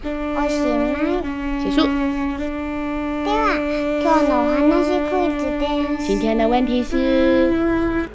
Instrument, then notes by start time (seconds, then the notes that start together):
viola
0.03 D4
1.23 C#4
2.38 D4
6.91 E4